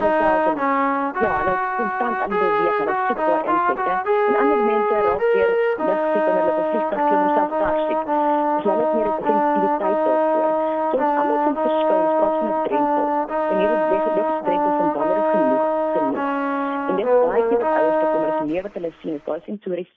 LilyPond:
\new Staff \with { instrumentName = "trombone" } { \time 4/4 \tempo 4 = 104 dis'4 cis'4 fis'2 | gis'4 fis'8 dis'8 f'8 fis'8 gis'4~ | gis'4 ais'4 dis'2 | d'4 dis'4 d'4 dis'4 |
d'4 dis'2 d'4 | dis'2 d'4 dis'4~ | dis'4 d'4 dis'2 | cis'4. b8 ais8 dis'4. | }